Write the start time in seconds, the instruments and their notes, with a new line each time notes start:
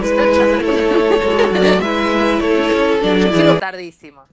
0.00 cello G#3, viola E4, violin B4
0.60 cello A3, violin A4 C#5
1.23 cello G#3, viola F#4
1.51 cello F#3, violin D5
1.80 cello G#3, viola E4, violin B4 E5
2.39 cello A3, violin A4 C#5
2.72 cello C#4
3.00 cello F#3, viola D4, violin D5
3.28 cello E3, viola E4, violin G#4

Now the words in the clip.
Ya es tarde, ya estamos en esto. Ya fue. eh, Yo Ya quiero, es tardísimo.